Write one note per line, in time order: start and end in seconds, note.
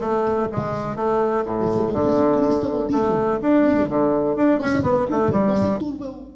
0.00 0.48 A3
0.51 0.96 G#3
0.96 1.44 A3
1.45 1.92 A2
1.92 2.89 D3
2.91 3.40 A3
3.41 3.89 D4
3.89 4.36 D3
4.36 4.60 D4
4.61 4.82 C#4
4.82 5.06 B3
5.10 5.31 A3
5.31 5.80 G3